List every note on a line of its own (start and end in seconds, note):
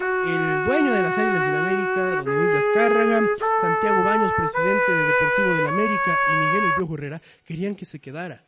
0.00 2.25 F#4
2.25 3.39 G#4
3.41 4.53 A4
4.53 5.67 B4
5.67 6.80 C#5